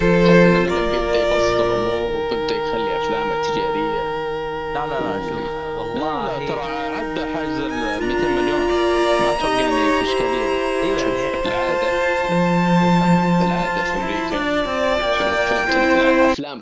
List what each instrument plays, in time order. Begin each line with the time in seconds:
0.00 cello F3, viola F4, violin A4 C5
0.68 cello A#3, violin A#4 D5
1.37 cello A#2
2.03 cello D#3, viola D#4, violin G5
6.64 cello D#4
7.69 violin G#5
7.98 cello D4, viola F4, violin A#5
8.67 cello A#3, violin D5
9.39 cello D#4, viola G4, violin D#5
9.69 violin C#5
10.05 cello E4, violin C5
11.42 viola F4, cello F4, violin A5
12.28 cello F3
13.62 cello F4
14.00 cello E4
14.30 cello D4, violin D5
14.65 cello C4
15.00 cello A#3, violin G5
15.67 cello C4, viola E4, violin C5